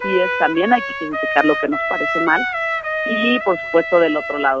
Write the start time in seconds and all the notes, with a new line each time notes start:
0.00 B4
0.55 C#5
1.12 D#5
1.71 E5
2.26 F#5
2.53 E5
2.83 D#5
3.40 E5